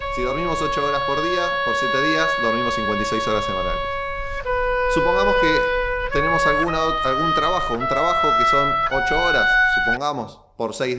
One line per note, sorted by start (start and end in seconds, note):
0.00 4.43 C#5
4.44 6.10 B4
6.10 6.66 C#5
6.66 7.77 D#5
7.79 8.90 E5
8.90 9.97 F#5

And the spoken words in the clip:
Si dormimos 8 horas por día, por 7 días, dormimos 56 horas semanales. Supongamos que tenemos alguna, algún trabajo, un trabajo que son 8 horas, supongamos, por 6